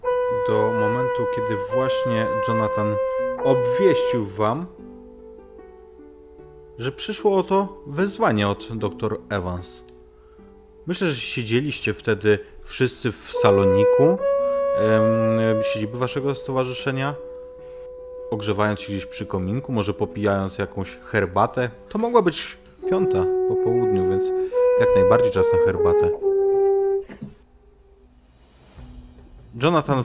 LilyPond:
\new Staff \with { instrumentName = "horn" } { \time 4/4 \tempo 4 = 71 b'2 c''2 | b'4 a'2.~ | a'1~ | a'2.~ a'8. b'16~ |
b'8. cis''2 b'4~ b'16~ | b'1~ | b'2. fis'4~ | fis'4 b'4 ais'8 gis'8 g'4 | }